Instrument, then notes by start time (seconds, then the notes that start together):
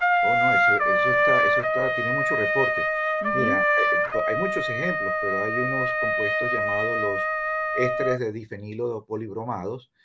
trumpet
0.00 F5
0.79 D5
1.62 D#5
3.24 D5
4.11 D#5